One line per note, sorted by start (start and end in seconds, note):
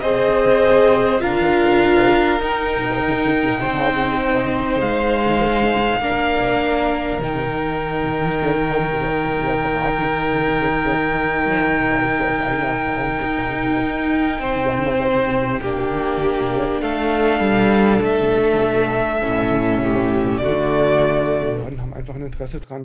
0.00 1.21 C4
0.00 1.19 G#4
0.00 1.21 C5
0.00 1.20 D#5
1.19 2.39 D4
1.19 2.39 F4
1.19 3.60 A#4
1.19 2.40 F5
2.39 3.59 D#4
2.39 6.01 D#4
2.39 4.80 G5
3.60 4.80 C4
3.60 6.00 C5
4.80 6.00 G#3
4.80 7.20 F5
6.00 7.19 A#3
6.00 7.21 D4
6.00 14.40 A#4
7.19 13.19 D#3
7.19 15.62 D#4
7.19 16.80 G5
13.20 14.39 D#4
14.39 15.59 C4
14.39 15.60 C5
15.61 16.81 A#3
15.61 19.21 D4
15.61 16.81 G4
16.80 17.39 A3
16.80 19.82 A4
16.80 18.00 F5
17.39 17.99 G3
18.01 19.21 A3
18.01 20.37 E5
19.21 20.39 A2
19.21 20.41 C#4
19.82 20.41 G4
20.37 21.59 D3
20.37 21.61 F#4
20.37 21.57 D5
20.43 21.64 A3